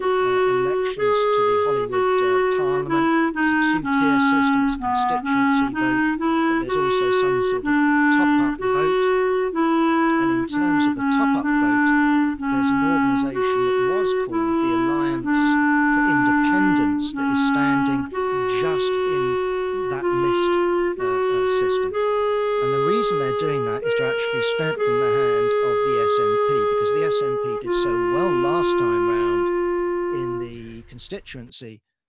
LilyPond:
\new Staff \with { instrumentName = "clarinet" } { \time 4/4 \tempo 4 = 63 fis'4 gis'4 fis'4 e'8 dis'8 | cis'4 b8 cis'8 dis'8 e'8 fis'4 | d'4 fis'4 e'4 d'8 cis'8 | d'4 cis'4 fis'4 e'4 |
d'2 cis'4 fis'4~ | fis'4 f'4 fis'4 gis'4~ | gis'4 ais'4 gis'2~ | gis'4 f'2. | }